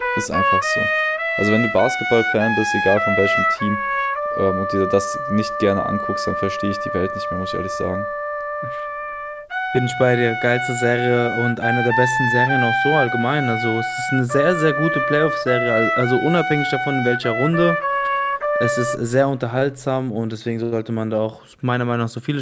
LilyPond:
\new Staff \with { instrumentName = "trumpet" } { \time 4/4 \tempo 4 = 101 b'8 cis''8 dis''4 e''4 fis''4 | gis''4 e''4 cis''4 d''4~ | d''1~ | d''1 |
fis''2.~ fis''8 g''8 | a''4 g''4 fis''2 | d''2 e''4 fis''4~ | fis''4 e''8 d''8 cis''4 d''4 | }